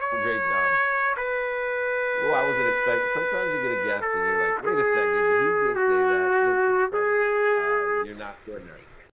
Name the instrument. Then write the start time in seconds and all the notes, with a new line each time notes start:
trumpet
0.00 C#5
1.16 B4
4.01 A4
4.65 G#4
5.75 F#4
6.92 G#4